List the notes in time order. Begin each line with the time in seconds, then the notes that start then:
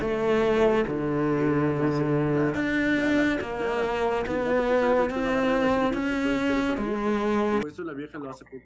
0.00 A3
0.87 D3
2.54 D4
3.40 A#3
4.26 B3
5.10 C4
5.93 C#4
6.77 G#3